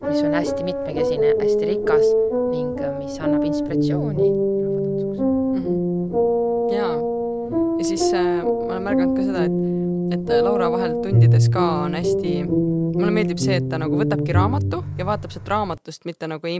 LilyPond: \new Staff \with { instrumentName = "tuba" } { \time 4/4 \tempo 4 = 130 d'4 cis'4 b8 a8 gis4 | a4 b4 cis'4 d'4 | d4 g2~ g16 c'8.~ | c'16 f4 ais2~ ais8.~ |
ais16 e'4 f'4 ais4 c'8.~ | c'16 f2 ais4.~ ais16 | ais,4 f4 g8 f8 e4 | f4 c4 d4 g,4 | }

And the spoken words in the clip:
mis on hästi mitmekesine, hästi rikas ning äh, mis annab inspiratsiooni rahvatantsuks mm. -hmm. jaa, ja siis äh, ma olen märganud ka seda, et, et Laura vahel tundides ka on hästi, mulle meeldib see, et ta nagu võtabki raamatu ja vaatab sealt raamatust, mitte nagu ei